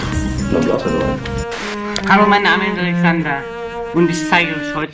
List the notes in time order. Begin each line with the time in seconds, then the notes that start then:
0.00 D#4
0.41 C#4
0.79 C4
1.18 A#3
1.61 G#3
1.99 G3
2.38 G#3
2.80 F3
3.23 A#3
3.97 D#4
4.40 D4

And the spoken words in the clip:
Dann blasen wir doch ein. Hallo, mein Name ist Alexander und ich zeige euch heute,